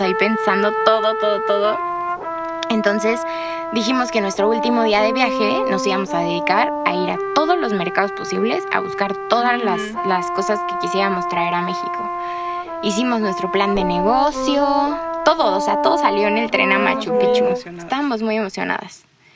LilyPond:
\new Staff \with { instrumentName = "trombone" } { \time 4/4 \tempo 4 = 109 a'2. f'4 | e'1 | d'4 c'2 d'4~ | d'4 g'2.~ |
g'2 f'2~ | f'2. e'4 | f'4 d'4 c'8 d'8 e'4 | d'2 c'4 b4 | }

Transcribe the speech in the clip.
ahí pensando todo, todo, todo. Entonces dijimos que nuestro último día de viaje nos íbamos a dedicar a ir a todos los mercados posibles, a buscar todas las, las cosas que quisiéramos traer a México. Hicimos nuestro plan de negocio, todo, o sea, todo salió en el tren a Estábamos Machu Picchu. Estábamos muy emocionadas.